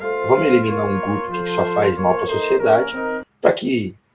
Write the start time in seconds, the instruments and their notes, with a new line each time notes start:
0.00 tuba A3, trombone F4, horn C5, trumpet F5
0.66 tuba A#3, horn A#4, trumpet C#5
1.28 tuba F3, horn A4, trumpet C5
1.96 tuba A#3, horn A#4, trumpet C#5
2.26 tuba A3, trombone D#4, trumpet C5
2.59 tuba A#3, trombone C#4, trumpet A#4
2.92 tuba C4, trombone D#4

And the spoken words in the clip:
vamos eliminar um grupo que só faz mal para a sociedade, para que